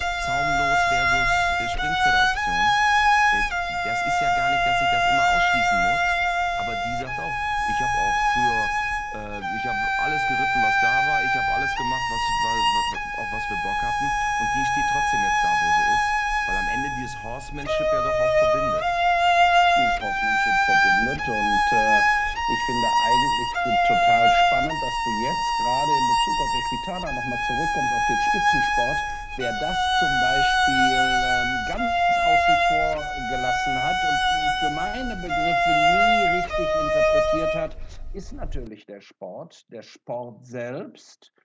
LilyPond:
\new Staff \with { instrumentName = "violin" } { \time 4/4 \tempo 4 = 51 f''4. fis''8 gis''4 f''4~ | f''2 gis''2 | g''2 ais''4 gis''4~ | gis''2. dis''4 |
f''4 g''4 gis''4 ais''4 | f''4 ais''2 gis''4~ | gis''4 fis''2 f''4 | fis''2 f''4 dis''4 | }